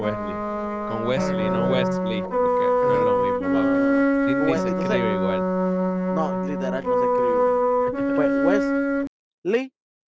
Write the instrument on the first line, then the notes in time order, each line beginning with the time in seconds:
bassoon
0.00 G#3
1.15 F#3
2.30 B3
3.39 C#4
4.53 F#3
6.83 B3
7.91 C#4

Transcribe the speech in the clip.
Wesley. Con Wesley, no. Wesley, porque no es lo mismo, papi. no. Ni, ni We- se entonces- escribe igual. No, literal, no se escribe igual. Pues Wesley